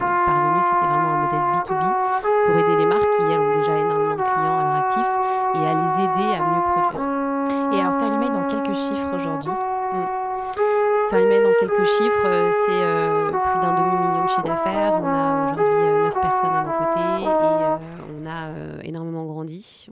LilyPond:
\new Staff \with { instrumentName = "trombone" } { \time 4/4 \tempo 4 = 108 f'2. fis'4 | gis'2.~ gis'8 fis'8~ | fis'2.~ fis'8 f'8~ | f'8 cis'2.~ cis'8~ |
cis'4 fis'2 gis'4 | ais'4 gis'2. | fis'2 e'8 dis'8 cis'4 | gis'4 fis'4 e'4 dis'4 | }